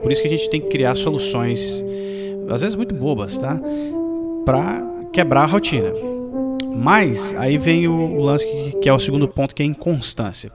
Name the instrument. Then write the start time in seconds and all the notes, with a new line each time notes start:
tuba
0.00 A3
0.61 G3
3.31 C4
3.62 D4
3.90 E4
4.52 F4
5.11 E4
5.72 A3
6.00 B3
6.32 C4
6.91 G3
7.52 C4
7.86 B3
8.10 A3
8.71 G3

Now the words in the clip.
Por isso que a gente tem que criar soluções, às vezes muito bobas, tá? Para quebrar a rotina. Mas aí vem o, lance que, é o segundo ponto, que é inconstância.